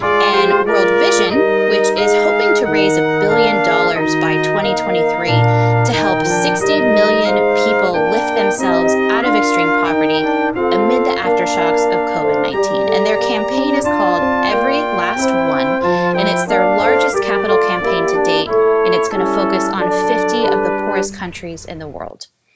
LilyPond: <<
  \new Staff \with { instrumentName = "trumpet" } { \time 4/4 \tempo 4 = 91 d''8 c''8 d''4 dis''4 f''4 | fis''4 f''4 dis''4 f''4~ | f''4 g''4 dis''4 f''4 | g''4 dis''4 f''4 g''4 |
f''2. ais''4~ | ais''4 a''4 g''2 | a''8 g''8 f''4 d''2 | cis''4 a'4 d''4 b'4 | }
  \new Staff \with { instrumentName = "horn" } { \time 4/4 gis'8 g'8 f'4 ais'4 gis'4 | ais'4. gis'8 fis'4 ais'4~ | ais'2. c''4 | ais'4 g'4 ais'2 |
a'4 ais'4. c''8 d''4~ | d''2. c''4~ | c''4 d''8 c''8 ais'8 a'8 g'4 | a'4 e'4 a'4. g'8 | }
  \new Staff \with { instrumentName = "trombone" } { \time 4/4 f'4 ais'4 dis'2~ | dis'4 d'4 dis'2 | d'4 dis'8 d'8 dis'2 | d'4 dis'4 f'4 dis'8 d'8 |
c'4 d'2 g'4~ | g'4 f'2 e'4 | f'8 e'8 d'4 g'8 f'8 e'8 d'8 | e'4 cis'4 d'2 | }
  \new Staff \with { instrumentName = "tuba" } { \time 4/4 gis2 g4 gis4 | dis4 ais4 dis4 ais4 | ais,4 dis8 f8 g4 gis4 | ais4 c'4 d'4 dis'4 |
f'4 ais4. a8 g8 a8 | ais8 c'8 d'8 c'8 ais4 c'4 | f4 ais8 a8 g8 a8 ais4 | a4 g4 fis4 g4 | }
>>